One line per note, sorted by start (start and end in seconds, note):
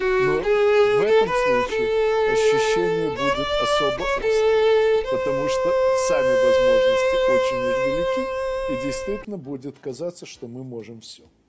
0.00 0.40 F#4
0.43 1.06 G#4
1.06 1.26 A4
1.26 1.68 B4
1.69 3.16 A4
3.16 3.35 C#5
3.35 3.97 D5
3.99 4.20 C#5
4.21 5.03 A4
5.03 9.23 C5